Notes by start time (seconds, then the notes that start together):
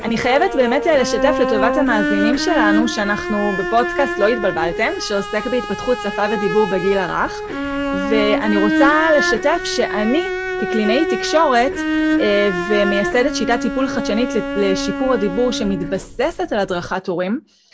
0.00 A#3
0.97 C4
1.87 D4
2.37 D#4
2.83 F4
4.68 G#4
7.51 C#4
8.42 D#4
8.89 F4
9.37 F#4
11.74 D#4
12.19 F4
13.14 C#4